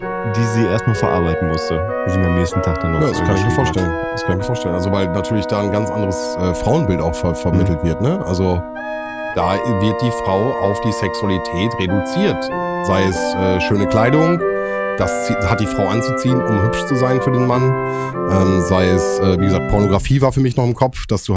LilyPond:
<<
  \new Staff \with { instrumentName = "trumpet" } { \time 4/4 \tempo 4 = 96 cis''2. dis''4 | e''4 a''4 gis''4 fis''4~ | fis''1~ | fis''2 gis''4 ais''4~ |
ais''2. g''4 | a''4 g''4 e''4 d''4 | f''4 e''4 d''2 | c''4 d''2 e''4 | }
  \new Staff \with { instrumentName = "horn" } { \time 4/4 ais'4. b'8 cis''4. b'8 | ais'8 gis'8 fis'4 b'2~ | b'1~ | b'2 dis''4 d''4~ |
d''2. c''4~ | c''4 d''4 c''4 b'4 | d''4 c''2 b'4 | g'4 a'4 g'2 | }
  \new Staff \with { instrumentName = "trombone" } { \time 4/4 fis'1 | cis'4 fis'4 e'4 dis'4~ | dis'1~ | dis'2. f'4~ |
f'2. e'4 | f'4 d'4 e'8 f'8 g'4~ | g'2 a'4 g'8 f'8 | e'4 c'4 b4 g4 | }
  \new Staff \with { instrumentName = "tuba" } { \time 4/4 fis4. gis8 ais4 b4 | cis'4 dis'4 e'4 b4~ | b1~ | b2. ais4~ |
ais2. c'4 | f4 b4 c'4 g4 | b4 c'4 f4 g4 | c4 f4 g4 c4 | }
>>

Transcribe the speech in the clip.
die sie erstmal verarbeiten musste, die sie mir am nächsten Tag dann noch Ja, das äh, kann ich mir vorstellen. Das kann ich mir vorstellen. Also, weil natürlich da ein ganz anderes äh, Frauenbild auch ver vermittelt Mhm. wird, ne? Also, da wird die Frau auf die Sexualität reduziert. Sei es äh, schöne Kleidung, das hat die Frau anzuziehen, um hübsch zu sein für den Mann. Ähm, sei es, äh, wie gesagt, Pornografie war für mich noch im Kopf, dass du